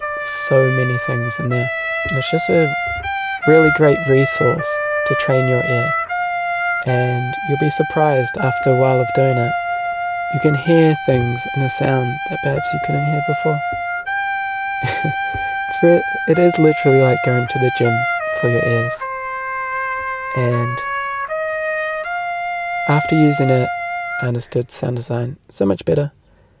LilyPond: \new Staff \with { instrumentName = "trumpet" } { \time 4/4 \tempo 4 = 79 d''2 e''4 f''4 | g''8 f''8 e''4 d''4 e''4 | f''4 g''2 f''4~ | f''2 g''2~ |
g''8 f''2 g''4.~ | g''4. f''4. g''8 f''8 | dis''4 c''2 cis''4 | dis''4 f''2. | }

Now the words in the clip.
There's so many things in there. And it's just a really great resource to train your ear and you'll be surprised after a while of doing it. You can hear things in a sound that perhaps you couldn't hear before. it's re- it is literally like going to the gym for your ears. And after using it, I understood sound design so much better.